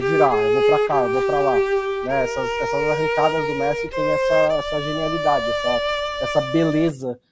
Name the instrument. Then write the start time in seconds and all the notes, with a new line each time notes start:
violin
0.00 G4
0.30 G#4
0.91 G4
2.09 A#4
3.92 C5
4.49 D5